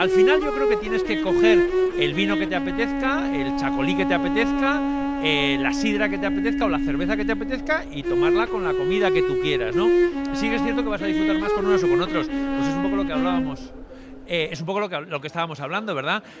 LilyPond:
\new Staff \with { instrumentName = "viola" } { \time 4/4 \tempo 4 = 142 fis'4 gis'4 fis'8 dis'8 f'4 | fis'8 f'8 dis'4 cis'2~ | cis'1~ | cis'1~ |
cis'2. f'4 | fis'2. f'4 | cis'2 dis'4 gis'8 fis'8 | f'8 dis'8 cis'2 c'4 | }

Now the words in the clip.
Al final yo creo que tienes que coger el vino que te apetezca, el chacolí que te apetezca, eh, la sidra que te apetezca o la cerveza que te apetezca y tomarla con la comida que tú quieras, ¿no? Sí que es cierto que vas a disfrutar más con unas o con otros, pues es un poco lo que hablábamos. Eh, es un poco lo que, lo que estábamos hablando, ¿verdad?